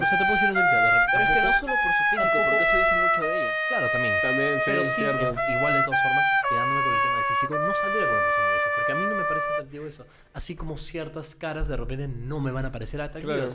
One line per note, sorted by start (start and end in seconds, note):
0.00 0.54 G5
0.54 1.07 F5
1.07 1.61 G5
1.66 2.16 G#5
2.16 3.21 E5
3.21 5.35 D#5
5.35 5.89 E5
5.91 6.43 G5
6.43 7.50 C#5
7.52 9.66 D5